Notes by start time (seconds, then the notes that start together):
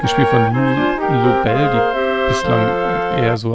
0.00 A#3 A#4 C#5 G5
0.50 C4 D#4 C5 G#5
0.75 D4 F4
0.95 D#4 G4 G5
1.01 A#4
1.22 C4
1.46 G#3 G#4 C5 F5
1.72 A#3
1.92 C4 G4 E5
2.42 F3 A4 F5